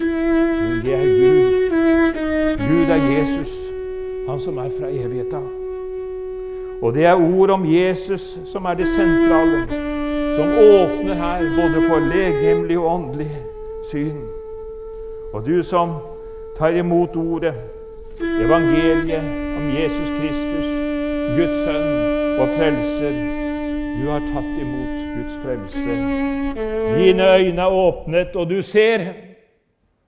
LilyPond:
\new Staff \with { instrumentName = "viola" } { \time 4/4 \tempo 4 = 70 e'4 fis'4 e'8 dis'8 cis'4 | fis'1~ | fis'2~ fis'16 e'4 d'8.~ | d'4~ d'16 e'4 gis'8 a'4~ a'16~ |
a'1~ | a'4~ a'16 e'4 d'4.~ d'16~ | d'1~ | d'2 cis'4 a4 | }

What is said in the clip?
men det er Gud. Gud er Jesus, han som er fra evighet av. Og det er ord om Jesus som er det sentrale, som åpner her både for legemlig og åndelig syn. Og du som tar imot ordet, evangeliet om Jesus Kristus, Guds sønn, vår frelser, du har tatt imot Guds frelse. Dine øyne er åpnet, og du ser.